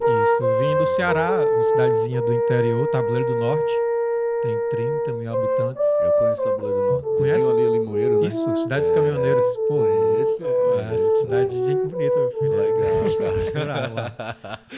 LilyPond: \new Staff \with { instrumentName = "horn" } { \time 4/4 \tempo 4 = 141 ais'4 c''4. ais'8 a'4~ | a'4 ais'2.~ | ais'1~ | ais'8 c''4 d''4. c''8 b'8~ |
b'8 a'2 gis'4 e'8~ | e'8 a'4 b'4 a'4.~ | a'8 b'4 a'4 g'8 fis'4 | b'4 a'2. | }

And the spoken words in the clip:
Isso. Vim do Ceará, uma cidadezinha do interior, Tabuleiro do Norte. Tem 30 mil habitantes. Eu conheço o Tabuleiro do Norte. Conhece? Vizinho ali, Limoeiro, né? Isso, Cidade dos É, Caminhoneiros. Pô, Conheço, é, conheço. cidade de gente bonita, meu filho. Legal. Misturado lá.